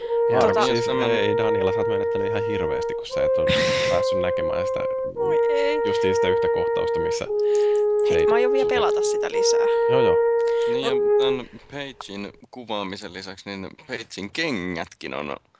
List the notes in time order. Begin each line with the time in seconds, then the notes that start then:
0.00 A#4
3.09 C5
5.15 A#4
7.25 G#4
9.32 A#4
10.87 G#4